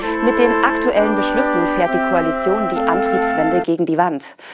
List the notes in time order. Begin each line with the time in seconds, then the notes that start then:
0.00 A3 E4 A4 C5
0.92 B3 D4 G4 D5
1.86 C4 E5
2.73 A3 A4 F5